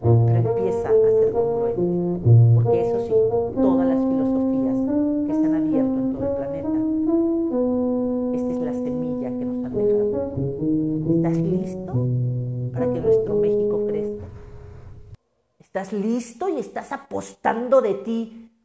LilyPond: \new Staff \with { instrumentName = "tuba" } { \time 4/4 \tempo 4 = 136 ais,4 ais4 a4 ais4 | f4 ais,4 ais4 a8 ais8 | c'2. d'4 | dis'4 c'4 cis'4 dis'4 |
e'4 b2.~ | b2 gis4 cis'8 cis8 | dis4 e4 fis4 b,4~ | b,4 b8 a8 gis2 | }